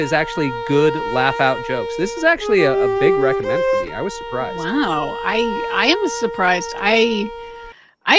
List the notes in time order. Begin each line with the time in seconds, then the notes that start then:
0.00 A#4
2.39 G#4
2.57 G4
3.43 C5
3.87 A#4